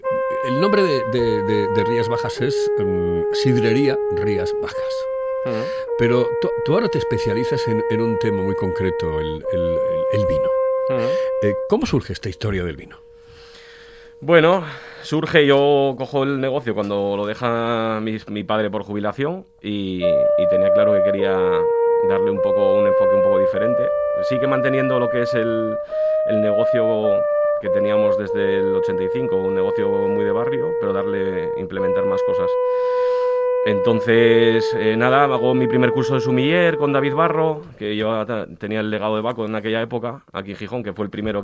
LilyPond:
\new Staff \with { instrumentName = "horn" } { \time 4/4 \tempo 4 = 51 c''4 ais'4 gis'2 | c''4 ais'2. | c''2 ais'2~ | ais'1~ |
ais'4 d''4 ais'4 c''4 | d''2 dis''4 d''8 c''8 | ais'2. b'4~ | b'4 a'2. | }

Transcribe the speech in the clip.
El nombre de, Rías Bajas es mm, Sidrería Rías Bajas. Pero tú, tú ahora te especializas en, en un tema muy concreto, el, el- el- vino. Eh, ¿Cómo surge esta historia del vino? Bueno, surge, yo cojo el negocio cuando lo deja mi, mi padre por jubilación y, y tenía claro que quería darle un poco un enfoque un poco diferente. Sigue manteniendo lo que es el, el negocio que teníamos desde el 85, un negocio muy de barrio, pero darle, implementar más cosas. Entonces, eh, nada, hago mi primer curso de sumiller con David Barro, que yo tenía el legado de Baco en aquella época, aquí en Gijón, que fue el primero